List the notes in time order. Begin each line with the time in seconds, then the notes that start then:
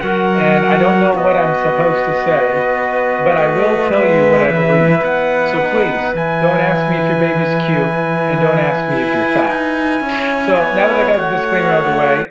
0.00 F#3 F#4 A#4 F#5
1.15 B3 B4 D#5
3.37 A3
3.92 G#3 B3 E5
4.48 E3 E4
5.01 B3 F#5
5.62 D#4
6.14 E3 E4 G#5
8.90 E4
9.47 D#4
10.00 C#4 C#5
10.58 B3
11.14 A3 F#4 F#5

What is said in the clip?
And I don't know what I'm supposed to say, but I will tell you what I believe. So please don't ask me if your baby's cute and don't ask me if you're fat. So now that I got the disclaimer out of the way,